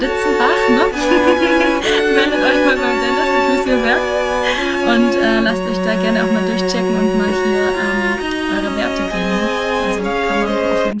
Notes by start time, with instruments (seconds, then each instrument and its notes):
0.00 cello F#4, viola A4, violin C#5 A5
0.91 cello B3, viola D4, violin B4 G#5
1.37 cello C#4, viola E4
1.81 cello D4, viola F#4, violin A4 F#5
2.30 violin B4 G#5
2.75 cello C#4, violin C#5 A5
3.65 cello B3, violin D5 G#5
4.56 cello C#4, viola F4, violin C#5
5.45 cello F#3, viola F#4, violin A#5
7.31 cello F#4
7.74 cello F4
8.19 cello D#4, violin D#5
8.64 cello C#4
9.09 cello C4, viola G#4, violin G#5
9.98 cello C#4, violin C#5
10.04 violin F5
10.45 violin C5 D#5